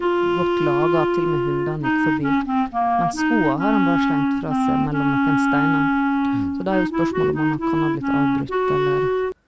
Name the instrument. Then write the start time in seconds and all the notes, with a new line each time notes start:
clarinet
0.00 F4
1.80 D#4
2.20 C#4
2.45 C4
2.71 A#3
3.13 D#4
3.55 C#4
4.45 C4
4.89 C#4
6.67 D#4
6.90 E4
7.11 F#4
7.33 D#4
7.58 E4
7.98 C#4
8.48 F#4